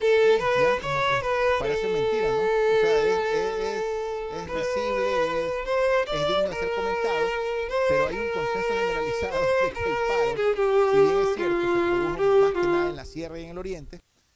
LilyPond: \new Staff \with { instrumentName = "violin" } { \time 4/4 \tempo 4 = 148 a'4 b'4 cis''4 b'4 | a'1~ | a'2. b'4~ | b'2 c''4 d''4 |
ais'2. c''4 | ais'2. c''4 | ais'4. gis'8 g'2 | f'2 g'4 f'4 | }